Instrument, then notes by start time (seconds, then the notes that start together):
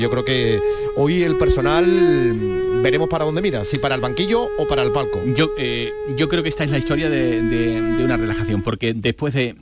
viola
0.00 G#4
1.19 F#4
1.59 F4
2.38 F#4
3.15 G#4
6.69 E4